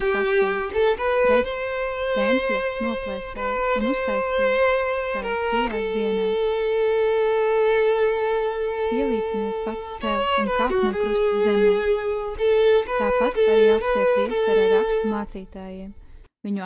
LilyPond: \new Staff \with { instrumentName = "violin" } { \time 4/4 \tempo 4 = 126 g'4. a'8 b'4 c''4~ | c''2. b'4 | c''2. ais'4 | a'1~ |
a'1~ | a'4 cis''4 b'8 fis'8 gis'4~ | gis'2 a'4 b'4 | a'4 b'4 a'2 | }